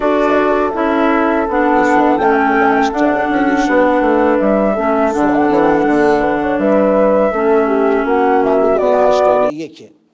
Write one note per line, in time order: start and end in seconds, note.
0.00 0.73 D4
0.00 0.72 F#4
0.00 3.66 A4
0.00 0.72 D5
0.73 1.47 C#4
0.73 1.46 E4
0.73 1.47 E5
1.48 2.18 B3
1.48 2.20 D4
1.48 2.17 F#5
2.17 2.91 A3
2.17 2.91 C#4
2.17 2.91 G5
2.91 4.74 D4
2.91 3.28 D4
2.91 4.38 F#5
3.29 3.66 C#4
3.67 4.00 B3
3.67 4.74 B4
4.00 4.37 A3
4.38 4.77 G3
4.38 5.12 E5
4.74 5.14 A3
4.74 5.11 C#4
4.74 6.20 A4
5.11 5.50 D3
5.11 7.31 D4
5.11 6.59 F#5
5.50 5.85 E3
5.85 6.58 D3
6.20 6.38 B4
6.41 6.60 C#5
6.58 7.31 G3
6.58 7.32 B4
6.58 8.05 E5
7.32 8.04 A3
7.32 8.80 C#4
7.32 7.67 A4
7.67 8.04 G4
8.04 8.78 A#3
8.04 9.50 F#4
8.04 8.43 F#5
8.44 8.78 E5
8.78 9.50 B3
8.78 9.50 D5